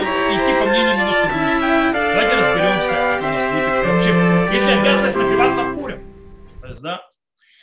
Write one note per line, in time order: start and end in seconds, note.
0.00 0.66 E4
0.00 0.65 G4
0.00 0.35 C#5
0.00 0.64 A#5
0.37 0.97 C5
0.65 1.29 F4
0.65 1.61 A5
0.97 1.29 D5
1.29 1.93 C#4
1.29 1.93 E4
1.29 1.92 E5
1.61 1.93 G5
1.92 2.24 D4
1.92 2.57 A4
1.92 3.19 D5
1.92 2.57 F5
2.24 2.56 C4
2.57 3.18 B3
2.57 3.85 G4
2.57 2.88 G5
2.88 3.20 F5
3.18 3.82 C4
3.18 4.47 C5
3.18 3.83 E5
3.83 4.47 F3
3.83 4.47 A4
3.83 5.11 D5
4.47 5.12 G3
4.47 4.79 G4
4.47 5.12 B4
4.81 5.13 F4
5.12 5.77 C3
5.12 5.76 E4
5.12 5.76 G4
5.12 5.78 C5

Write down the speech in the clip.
идти по мнениям немножко другим. Давайте разберемся, что у нас выпивка вообще в Пурим. Есть ли обязанность напиваться в Пурим? То есть, да,